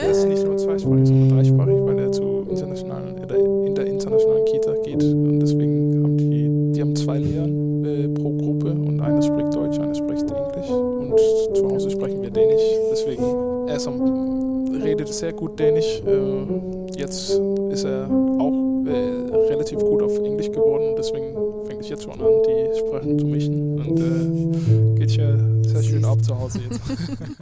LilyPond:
\new Staff \with { instrumentName = "tuba" } { \time 4/4 \tempo 4 = 73 g4 c4 g4 fis4 | g4 a4 d2~ | d2. d'4~ | d'8 cis'8 b8 a8 g4 a4 |
b4 c'4 gis4 a8 g8 | fis4 g4 c'4 b8 a8 | gis4 a4 gis4 a4 | d4 e4 a,2 | }